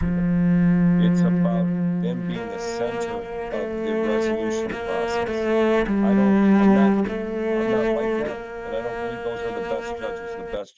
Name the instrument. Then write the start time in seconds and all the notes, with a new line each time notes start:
cello
0.01 F3
2.34 A#3
3.51 A3
4.72 A#3
5.27 A3
5.86 G3
7.07 A3
8.26 A#3